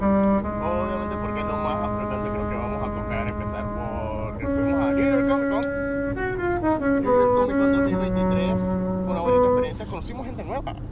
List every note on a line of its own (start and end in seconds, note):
0.00 0.42 G3
0.42 4.39 G#3
4.40 6.15 C#4
6.15 6.37 F#4
6.37 6.59 F4
6.61 6.79 D#4
6.79 7.01 C#4
7.04 7.47 B3
7.47 7.89 C#4
7.89 9.22 F#3
9.22 9.66 B3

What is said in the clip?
obviamente porque es lo más apremiante creo que vamos a tocar empezar porque fuimos a New York Comic Con. New York Comic Con 2023 fue una bonita experiencia. Conocimos gente nueva.